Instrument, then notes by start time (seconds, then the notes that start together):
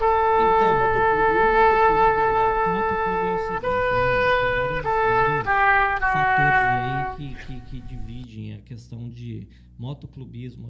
oboe
0.00 A4
3.62 B4
4.84 A4
5.45 G4
6.00 F#4